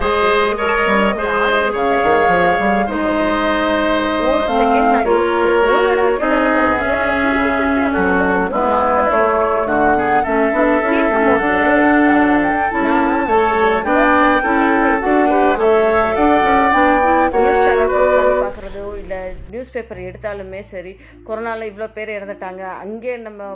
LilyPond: <<
  \new Staff \with { instrumentName = "flute" } { \time 4/4 \tempo 4 = 104 dis''2. f''4~ | f''4 dis''2~ dis''8. f''16~ | f''8. cis''2 dis''4 e''16~ | e''4.~ e''16 a'4 b'4 cis''16~ |
cis''8. fis''4 e''2 fis''16~ | fis''4. g''8 a''2 | g''2 fis''4 e''4 | fis''4 g''4 fis''8. e''16 d''4 | }
  \new Staff \with { instrumentName = "oboe" } { \time 4/4 c''4 cis''4 c''4 cis''4~ | cis''4 c''2.~ | c''8. ais'2 gis'4~ gis'16~ | gis'4.~ gis'16 fis'4 e'4~ e'16~ |
e'8. fis'8 gis'8 a'2~ a'16~ | a'2. cis''4 | d''4 a'4. b'8 cis''4 | d''2 cis''4 b'4 | }
  \new Staff \with { instrumentName = "clarinet" } { \time 4/4 gis'4 ais'4 gis'2~ | gis'4 dis'2~ dis'8. c'16~ | c'8. f'4 fis'4 dis'4 cis'16~ | cis'2~ cis'8. b4 a16~ |
a4~ a16 b8 cis'8 d'8 e'8 cis'8 d'16~ | d'2 e'4 a'4 | d'4 e'4 fis'8 g'8 a'4~ | a'4 d'8 e'8 fis'2 | }
  \new Staff \with { instrumentName = "bassoon" } { \time 4/4 gis4. g8 gis4 cis8 dis8 | f8 g8 gis2~ gis8. a16~ | a8. ais2 c'4 cis'16~ | cis'8. cis4 fis4 gis4 a16~ |
a8. d4 a8 b8 cis'8 a8 d'16~ | d'2 cis'4 a4 | b4 cis'4 d'4 a4 | d'8 cis'8 b4 ais4 b4 | }
>>